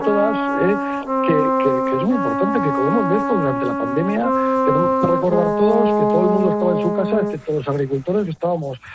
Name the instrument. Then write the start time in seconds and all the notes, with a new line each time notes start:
trombone
0.00 C#4
1.05 C4
2.09 C#4
4.20 C4
5.26 G#3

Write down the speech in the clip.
todas, eh, que, es muy importante que comemos de esto durante la pandemia. Tenemos que recordar todos que todo el mundo estaba en su casa, excepto los agricultores que estábamos